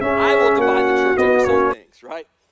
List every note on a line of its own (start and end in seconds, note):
0.00 0.56 C#4
0.00 1.17 C#4
0.00 0.59 G#4
0.00 0.58 E5
0.56 1.15 A#3
0.56 1.73 F#4
0.56 1.17 F#5
1.17 1.46 B3
1.17 1.44 D#5
1.44 1.73 A#3
1.44 1.73 C#4
1.44 1.73 C#5